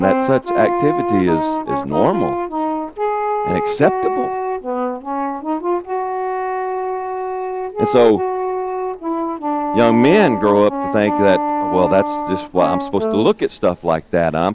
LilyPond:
\new Staff \with { instrumentName = "saxophone" } { \time 4/4 \tempo 4 = 144 c'4 f'2 dis'4 | cis'8 dis'8 f'4 dis'4 gis'4~ | gis'4 fis'2 b4 | cis'4 dis'8 f'8 fis'2~ |
fis'2~ fis'8 gis'4 fis'8~ | fis'4. e'4 d'4.~ | d'4. cis'4 d'4.~ | d'2 cis'4 a4 | }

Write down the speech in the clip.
that such activity is, is normal and acceptable. And so young men grow up to think that, well, that's just what I'm supposed to look at stuff like that. I'm